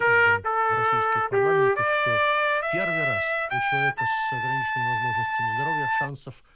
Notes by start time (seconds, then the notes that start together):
0.00 A#4
0.44 A4
1.32 G4
1.75 D5
2.62 E5
3.50 G5
3.96 A5